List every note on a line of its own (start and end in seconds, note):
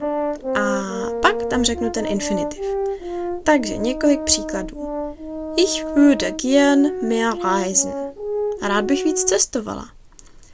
0.00 0.40 D4
0.42 0.85 C4
0.86 1.72 A#3
1.72 1.94 F4
1.94 2.15 D#4
2.16 2.55 D4
2.55 2.98 G4
2.99 3.42 F4
3.44 4.73 D#4
4.73 5.15 D4
5.15 6.42 D#4
6.42 7.28 F#4
7.28 7.70 F4
7.70 8.13 C#4
8.15 8.57 G#4
8.57 9.42 F#4